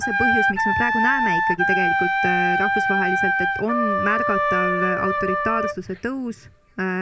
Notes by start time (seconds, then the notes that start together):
0.00 G5
0.55 A5
1.58 G5
3.67 D5